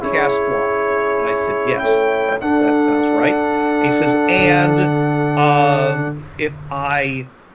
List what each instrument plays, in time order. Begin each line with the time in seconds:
0.00 tuba C#4, trombone E4, horn G#4, trumpet C#5
1.78 tuba A3, horn C#5, trumpet G5
2.40 tuba D4, trombone D4, horn A4, trumpet F#5
4.37 tuba D3